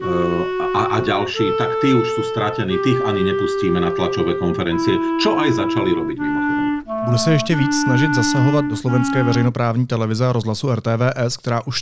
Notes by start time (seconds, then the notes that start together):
0.00 F#4
1.33 A4
2.68 G4
4.67 E4
6.15 D4
6.85 A3
7.48 D4
8.82 C#4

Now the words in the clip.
a, a ďalší, tak tí už sú stratení, tých ani nepustíme na tlačové konferencie, čo aj začali robiť mimochodom. Bude se ještě víc snažit zasahovat do slovenské veřejnoprávní televize a rozhlasu RTVS, která už